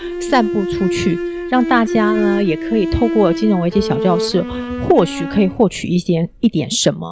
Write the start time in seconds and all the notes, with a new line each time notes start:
0.00 F4
1.54 E4
1.85 F4
2.45 E4
3.71 A3
4.31 B3
4.94 C#4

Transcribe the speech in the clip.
散布出去，让大家呢也可以透过金融危机小教室，或许可以获取一点一点什么。